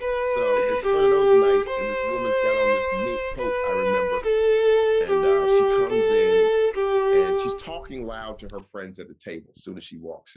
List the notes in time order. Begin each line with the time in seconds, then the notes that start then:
0.00 B4
0.82 G4
1.66 C5
3.38 B4
4.23 A4
5.07 G4
5.89 A4
6.74 G4